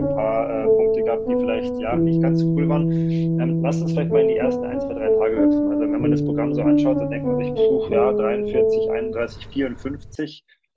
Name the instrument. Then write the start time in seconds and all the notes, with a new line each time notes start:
tuba
0.00 C#4
0.63 A3
1.26 B3
1.91 E3
4.09 A3
4.40 B3
4.72 C#4
5.04 A3
5.36 D4
6.00 D3
6.62 D4
6.92 C#4
7.24 B3
7.56 A3
7.89 G#3
8.52 A3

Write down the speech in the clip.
ein paar äh, Punkte gab, die vielleicht ja nicht ganz so cool waren. Ähm, lasst uns vielleicht mal in die ersten ein, zwei, drei Tage hüpfen. Also wenn man das Programm so anschaut, dann denkt man sich, puh, ja, 43, 31, 54